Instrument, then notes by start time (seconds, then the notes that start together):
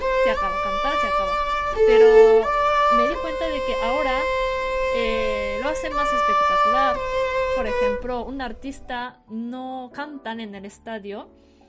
viola
0.00 C5
0.35 D5
1.75 A4
2.43 D5
3.14 C5
5.91 D5
6.95 C5
7.65 B4